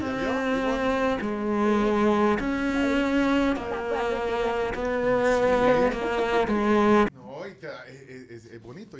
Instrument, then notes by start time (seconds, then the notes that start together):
cello
0.00 C4
1.20 G#3
2.39 C#4
3.56 A#3
4.74 B3
5.92 A#3
6.47 G#3